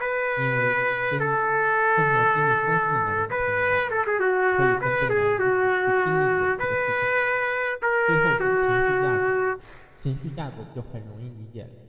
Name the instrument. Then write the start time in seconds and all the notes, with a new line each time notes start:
trumpet
0.00 B4
1.19 A4
3.30 B4
3.90 A4
4.06 G#4
4.19 F#4
4.81 B4
5.09 G#4
5.38 F#4
6.59 B4
7.82 A#4
8.39 F#4